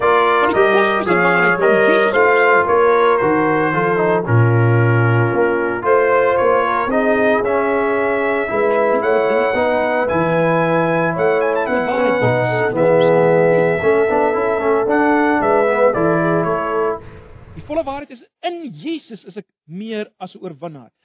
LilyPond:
<<
  \new Staff \with { instrumentName = "trumpet" } { \time 4/4 \tempo 4 = 113 d''4 dis''4 f''4 dis''4 | f''4 cis''4 c''2 | ais'2. c''4 | cis''4 dis''4 e''2~ |
e''4 fis''2 gis''4~ | gis''4 fis''8 gis''16 a''16 fis''2 | e''1 | fis''4 e''4 d''4 cis''4 | }
  \new Staff \with { instrumentName = "horn" } { \time 4/4 ais'2 cis''2 | c''4 ais'2 a'4 | f'2. c''4~ | c''8 ais'8 gis'2. |
b'4 cis''4 b'2~ | b'4 cis''4 b'4. a'8 | gis'2 a'2~ | a'4 b'4 a'8 gis'8 a'4 | }
  \new Staff \with { instrumentName = "trombone" } { \time 4/4 f'4 g'4 gis'4 ais'4 | f'2 fis'4 f'8 dis'8 | cis'2. f'4~ | f'4 dis'4 cis'2 |
e'2 dis'4 e'4~ | e'2~ e'8 cis'8 dis'4 | b2 cis'8 d'8 e'8 cis'8 | d'4. b8 e'2 | }
  \new Staff \with { instrumentName = "tuba" } { \time 4/4 ais4 g4 f4 g4 | a4 ais4 dis4 f4 | ais,2 ais4 a4 | ais4 c'4 cis'2 |
gis4 a4 b4 e4~ | e4 a4 b4 b,4 | e2 a8 b8 cis'8 a8 | d'4 gis4 e4 a4 | }
>>